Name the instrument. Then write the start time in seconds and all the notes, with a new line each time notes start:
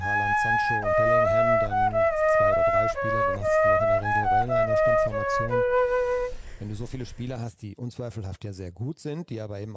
flute
0.00 G#5
0.82 D#5
1.24 E5
1.68 F#5
1.92 E5
2.10 D#5
2.51 E5
2.94 C#5
3.41 D#5
3.79 E5
4.02 G#5
4.22 F#5
4.48 E5
4.67 D#5
5.11 C#5
5.49 B4